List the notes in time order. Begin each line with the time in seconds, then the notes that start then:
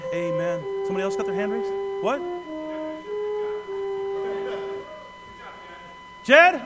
0.00 C5
0.61 G4
2.14 F4
2.44 D#4
3.04 G#4
3.64 G4